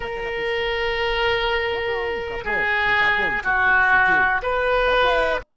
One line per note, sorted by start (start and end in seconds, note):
0.00 2.44 A#4
2.44 3.42 G#4
3.43 4.41 F#4
4.42 5.40 B4